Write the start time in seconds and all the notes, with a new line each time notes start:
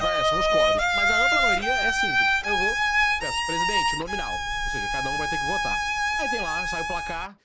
0.00 D#5
0.78 F5
1.61 G5
2.43 G#5
3.20 A#5
4.07 G#5